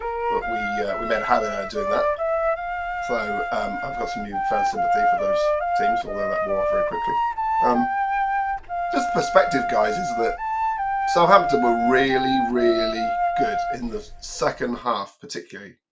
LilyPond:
\new Staff \with { instrumentName = "flute" } { \time 4/4 \tempo 4 = 139 ais'4 f''4 e''2 | d''4 e''4 f''2~ | f''2 g''4 f''4 | d''4 f''4 dis''4 d''4 |
ais''4 a''4 g''2 | f''1 | a''4 g''4 f''2 | g''4 e''4 f''2 | }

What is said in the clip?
but we uh, we made a habit out of doing that. So um, I've got some new fan sympathy for those teams, although that wore off very quickly. Um, just the perspective, guys, is that Southampton were really, really good in the second half, particularly.